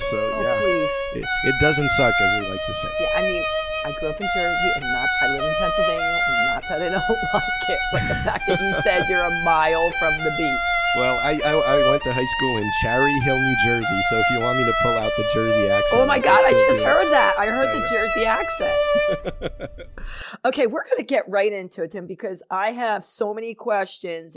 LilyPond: \new Staff \with { instrumentName = "violin" } { \time 4/4 \tempo 4 = 100 cis''2 fis''4 f''4 | dis''2. f''4 | fis''4 dis''4 f''4 fis''4~ | fis''2 g''2 |
a''8 g''8 f''2 d''4 | ais''4 a''4 g''4 f''4 | e''4 d''2 c''4 | d''4 e''2 d''4 | }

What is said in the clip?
So, Oh, yeah, please. it, it doesn't suck, as we like to say. Yeah, I mean, I grew up in Jersey and not, I live in Pennsylvania and not that I don't like it, but the fact that you said you're a mile from the beach. Well, I, I I went to high school in Cherry Hill, New Jersey. So if you want me to pull out the Jersey accent, Oh my can God, I just do it. heard that. I heard I the know. Jersey accent. okay, we're going to get right into it, Tim, because I have so many questions